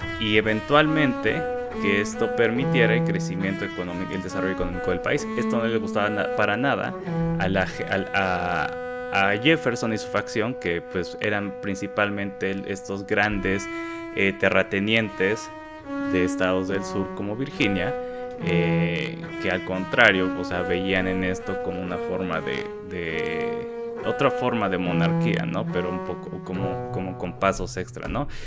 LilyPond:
\new Staff \with { instrumentName = "double bass" } { \time 4/4 \tempo 4 = 70 e'8 dis'8 cis'8 b8 a8 b8 e4 | e'8 dis'8 cis'8 b8 a4 b4 | fis16 e8. b2.~ | b2.~ b8 e'8~ |
e'4. dis'4 cis'4 fis8~ | fis8 b4 e4 e'8 dis'8 cis'8 | b8 ais8 b8 ais8 gis4 ais4 | b4 e4 fis4 b,4 | }